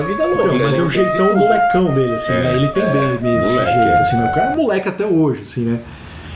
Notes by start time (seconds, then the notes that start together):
0.00 C#5
0.94 D#5
1.34 F5
1.84 D#5
2.73 C#5
3.22 D#5
3.65 F5
4.08 F#5